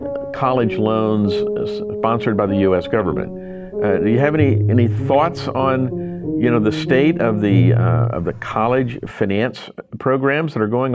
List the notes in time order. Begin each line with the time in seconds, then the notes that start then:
0.00 C#4
0.60 F#3
1.21 G#3
2.47 C#4
3.10 F#3
3.72 G#3
4.38 G#2
4.97 C#3
5.59 F#3
5.90 F3
6.23 D#3
6.85 F3
7.49 A#2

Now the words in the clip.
college loans sponsored by the U.S. government. Do you have any any thoughts on you know the state of the uh, of the college finance programs that are going